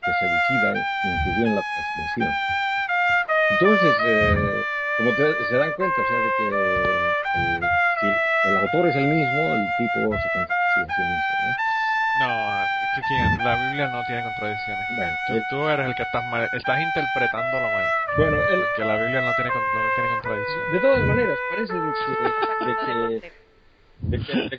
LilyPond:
\new Staff \with { instrumentName = "trumpet" } { \time 4/4 \tempo 4 = 83 f''4 g''4 gis''4 g''4 | f''8 dis''8 d''8 dis''8 d''2 | c''4 d''4 g''8 f''8 e''4 | f''2 e''8 f''8 g''4 |
a''4 g''4 a''8 g''8 fis''4~ | fis''2. g''4 | e''4 d''4 e''4 c''4 | b'2 a'2 | }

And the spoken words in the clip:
que seducida incluyó en la transgresión. Entonces, eh, como se dan cuenta, o sea, de que el, si el autor es el mismo, el tipo se contradice a sí mismo, ¿no? No, la Biblia no tiene contradicciones. Bueno, tú, eres el que estás mal, estás interpretando lo mal. Bueno, porque la Biblia no tiene no tiene contradicciones. De todas maneras, parece de que de que, de